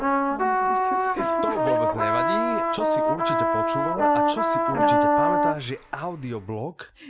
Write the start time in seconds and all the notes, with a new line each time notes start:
0.00 C#4
0.39 F#4
1.17 E4
1.55 D#4
1.98 E4
2.78 D#4
3.17 E4
3.99 D4
4.35 E4
4.76 D4